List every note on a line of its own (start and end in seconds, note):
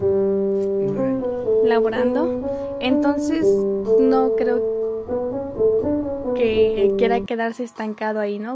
0.00 0.96 G3
0.96 1.20 C4
1.21 1.45 B3
1.45 1.93 A3
1.95 2.41 B3
2.41 2.88 C#4
2.88 3.37 D4
3.41 3.85 G3
3.85 5.06 A3
5.08 5.31 B3
5.31 5.55 C#4
5.57 5.81 A3
5.82 6.02 D4
6.02 6.24 C#4
6.24 6.48 B3
6.54 6.76 A3
6.76 7.24 G3